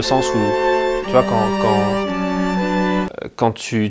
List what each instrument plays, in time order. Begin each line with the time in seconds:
0.00 cello A3, viola F#4, violin C5 A5
1.03 cello G3, viola G4, violin D5 A#5
2.04 cello F#3, viola C#4, violin A5
2.56 viola D4, violin B4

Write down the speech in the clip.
sens où, tu vois, quand tu,